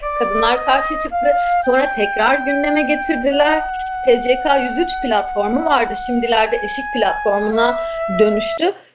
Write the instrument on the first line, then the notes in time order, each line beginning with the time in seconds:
flute
0.01 D5
0.53 D#5
1.11 F5
1.62 G5
3.29 F#5
6.42 G#5
7.50 E5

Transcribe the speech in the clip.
Kadınlar karşı çıktı. Sonra tekrar gündeme getirdiler. TCK 103 platformu vardı. Şimdilerde eşik platformuna dönüştü.